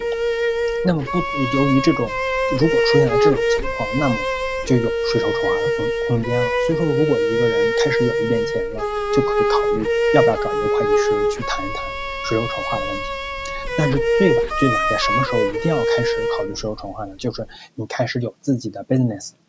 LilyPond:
\new Staff \with { instrumentName = "viola" } { \time 4/4 \tempo 4 = 116 ais'2 cis''2 | c''4 ais'4 gis'8 ais'8 c''4~ | c''4 ais'2. | b'4 ais'2.~ |
ais'4 gis'2 ais'4 | gis'2 cis''2~ | cis''2~ cis''8 b'8 ais'4 | dis''4 cis''8 b'8 ais'2 | }